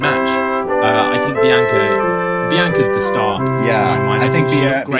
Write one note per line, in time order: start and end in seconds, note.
0.00 0.67 C4
0.00 0.67 E4
0.00 1.33 G4
0.00 0.65 C5
0.67 1.34 B3
0.67 1.34 D4
0.67 1.34 D5
1.33 1.68 A3
1.33 2.70 A4
1.33 2.68 C5
1.33 1.99 E5
1.70 2.02 G3
1.99 2.69 F3
1.99 3.34 D5
2.68 3.36 G3
2.68 3.03 G4
2.68 3.35 B4
3.03 3.36 F4
3.36 4.71 C3
3.36 4.70 E4
3.36 4.72 G4
3.36 4.72 C5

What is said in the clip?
match. Uh, I think Bianca. Bianca's the star. Yeah, in my mind. I I, think, think she Bia- looked great.